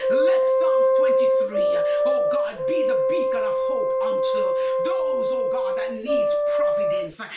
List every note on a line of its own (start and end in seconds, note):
0.00 1.51 C5
1.51 2.52 D5
2.55 6.05 C5
6.05 7.07 D5